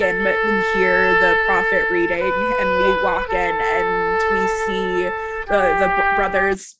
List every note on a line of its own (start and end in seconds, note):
0.00 2.17 A4
2.19 3.28 B4
3.28 5.46 A4
5.46 6.55 G4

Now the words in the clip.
in, but we hear the prophet reading and we yeah. walk in and we see the the brothers